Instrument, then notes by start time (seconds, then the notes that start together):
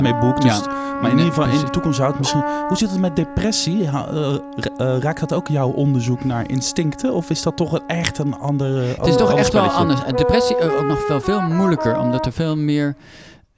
trombone
0.00 D4
0.56 C#4
2.26 D4
2.80 C#4
9.01 B3
9.53 C#4
10.10 B3
10.65 G#4
11.22 F#4
11.50 E4
11.76 D#4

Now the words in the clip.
mee boekt. Dus, Ja. Maar in Nee, ieder geval in de toekomst zou het misschien... Hoe zit het met depressie? Ha- eh, eh, raakt dat ook jouw onderzoek naar instincten? Of is dat toch echt een andere Het is toch echt wel anders. En depressie eh, ook nog veel, veel moeilijker, omdat er veel meer